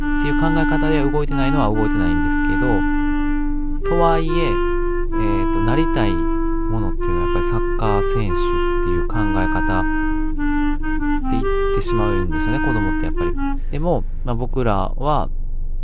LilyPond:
\new Staff \with { instrumentName = "clarinet" } { \time 4/4 \tempo 4 = 142 d'2. cis'4 | d'1~ | d'4 g'4 f'2 | e'1~ |
e'8 f'2 g'4 f'8~ | f'4. dis'2~ dis'8~ | dis'8 d'4 dis'8 d'8 c'8 g'4 | f'4 dis'2 f'8 cis'8 | }